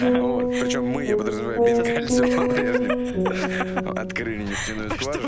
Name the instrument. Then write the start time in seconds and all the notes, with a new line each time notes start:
tuba
0.00 B3
1.05 G#3
1.55 A#3
2.09 B3
3.14 F#3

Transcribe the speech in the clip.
Вот. Причем мы, я подразумеваю, бенгальцев по-прежнему. Открыли нефтяную Что скважину.